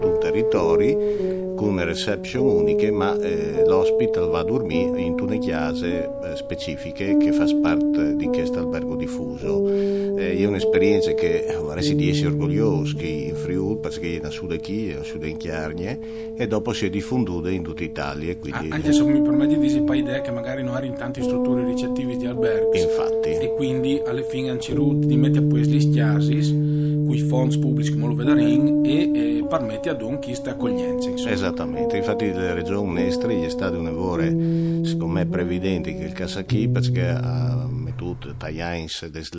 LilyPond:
\new Staff \with { instrumentName = "tuba" } { \time 4/4 \tempo 4 = 51 a8 gis8 fis4 gis4 a4 | b4 cis'4 d'4 b4 | g4 a4 d4 a4~ | a1 |
d'4 cis'4 b4 a4~ | a4 d2. | d'4 cis'4 b4 ais4 | b4 e4 fis4 b,4 | }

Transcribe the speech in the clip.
un territorio con reception uniche, ma eh, l'hospital va a dormire in una chiese eh, specifiche che fa parte di questo albergo diffuso. Eh, è un'esperienza che vorrei di essere orgogliosi in Friuli perché è suda qui, è suda in Chiarnie e dopo si è diffonduta in tutta Italia. Quindi, ah, anche se mi permetti di dire idea che magari non in tante strutture ricettive di alberghi. Infatti. E quindi alle fine hanno di mettere poi gli stiasis cui fonds pubblici come lo vedarin eh. e eh, permette ad un questa accoglienza. Insomma. Esattamente, infatti la regione Mestre gli è stato un lavoro secondo me previdente che il Casacchi perché ha messo tagliains